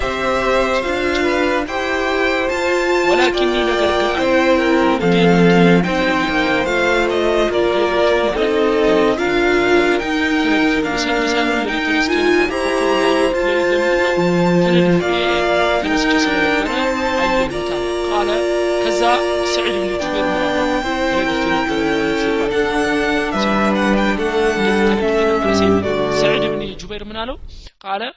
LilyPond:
<<
  \new Staff \with { instrumentName = "violin" } { \time 4/4 \tempo 4 = 72 e''4 f''4 g''4 a''4 | g''2 f''4 g''4 | f''8 dis''8 d''4 dis''4 f''4 | g''4 f''4 g''8 gis''8 ais''4 |
a''2 f''4 g''4 | a''4 ais''2. | g''2. fis''4 | e''8 fis''16 g''16 fis''4 e''4 d''4 | }
  \new Staff \with { instrumentName = "violin" } { \time 4/4 c''4. b'8 c''2 | d''4 c''8 ais'8 a'4 c''4~ | c''4 ais'4 a'4 ais'4~ | ais'2. c''4~ |
c''2 d''4 ais'4 | c''4 d''2.~ | d''4 c''8 ais'8 a'2 | b'4 a'4. g'8 fis'4 | }
  \new Staff \with { instrumentName = "viola" } { \time 4/4 g'4 f'4 g'4 f'4~ | f'4 e'4 c'4 dis'4 | f'2 dis'4 f'4 | dis'4 ais4 dis'8 f'8 g'4 |
f'2. dis'4~ | dis'4 f'2. | d'4 e'2 d'4~ | d'2 cis'4 a4 | }
  \new Staff \with { instrumentName = "cello" } { \time 4/4 c'4 d'4 e'4 f'4 | ais4 c'4 f4 c'8 ais8 | a4 ais4 c'4 d'4 | dis'4 d'4 dis'4 e'4 |
f'4 f4 ais4 dis'8 d'8 | c'4 ais2. | b4 c'4 cis'4 d'4 | g4 a8 g8 a8 g,8 d4 | }
>>